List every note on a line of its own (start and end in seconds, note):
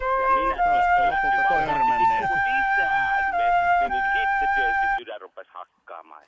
0.00 0.55 C5
0.57 1.10 F5
1.10 1.66 G5
1.66 2.21 A5
2.21 3.32 G5
3.32 3.87 F5
3.88 4.98 G5